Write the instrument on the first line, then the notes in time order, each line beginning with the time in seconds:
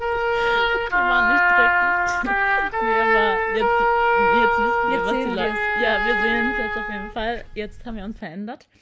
oboe
0.00 A#4
0.90 F4
2.25 G4
2.72 A4
3.59 A#4
5.38 G#4